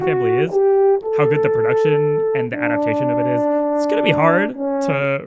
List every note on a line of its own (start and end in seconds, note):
0.00 0.49 F#4
0.51 1.01 G4
1.02 2.51 A4
2.51 4.53 D4
4.53 5.03 C#4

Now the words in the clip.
Family is, how good the production and the adaptation of it is, it's going to be hard to